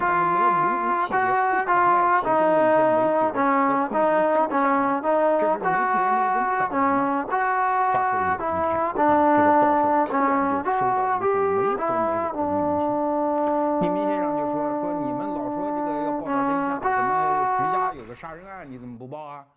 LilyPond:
\new Staff \with { instrumentName = "trombone" } { \time 4/4 \tempo 4 = 107 f'2 fis'4 f'4 | dis'2 cis'4 dis'4 | cis'4 dis'4 fis'2 | cis'4 fis'2 e'4 |
d'2 cis'4 fis'4 | g'4 e'4 d'2~ | d'1~ | d'4 cis'4 fis'2 | }